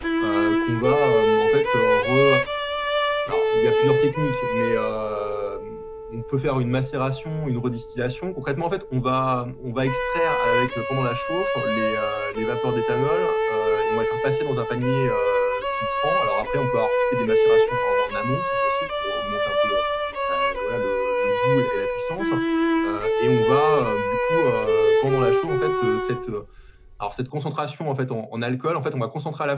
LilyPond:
\new Staff \with { instrumentName = "violin" } { \time 4/4 \tempo 4 = 73 e'4 a'4 b'8 cis''8 d''4 | a'4 b'4 a'2~ | a'1 | b'4 cis''2 a'4~ |
a'2 b'4 cis''4 | b'4 a'8 b'8 cis''4 d''4~ | d''8 cis''8 b'2 e'4 | a'4 b'4 a'8 g'8 fis'4 | }